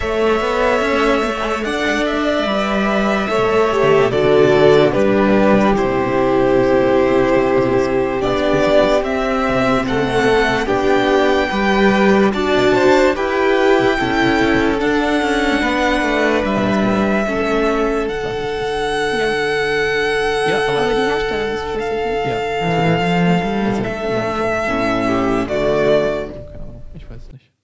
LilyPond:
<<
  \new Staff \with { instrumentName = "violin" } { \time 4/4 \tempo 4 = 73 e''2 fis''8 e''4.~ | e''4 d''4 b'4 c''4~ | c''2 d''4 e''4 | fis''4 g''2 a''4 |
g''2 fis''2 | e''2 fis''2~ | fis''2~ fis''8 f''4.~ | f''4 e''2 d''4 | }
  \new Staff \with { instrumentName = "violin" } { \time 4/4 cis''2 d''2 | cis''4 a'4 g'2~ | g'1 | a'4 g'4 b'4 d''8 c''8 |
b'4 a'2 b'4~ | b'4 a'2.~ | a'1~ | a'2~ a'8 g'8 fis'4 | }
  \new Staff \with { instrumentName = "viola" } { \time 4/4 a'2. b'4 | a'8 g'8 fis'4 d'4 e'4~ | e'2 d'4 c'4~ | c'4 d'4 g'4 fis'4 |
g'4 e'4 d'2~ | d'4 cis'4 d'2~ | d'1~ | d'2 cis'4 a4 | }
  \new Staff \with { instrumentName = "cello" } { \time 4/4 a8 b8 cis'8 a8 d'4 g4 | a4 d4 g4 c4~ | c2 b4 c'4 | a4 b4 g4 d'4 |
e'4 cis'4 d'8 cis'8 b8 a8 | g4 a4 d2~ | d2.~ d8 e8 | f8 g8 a4 a,4 d4 | }
>>